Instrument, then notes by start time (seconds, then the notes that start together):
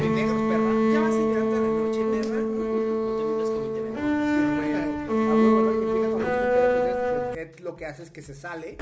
double bass
0.00 A3
3.95 D4
5.08 A3
6.23 B3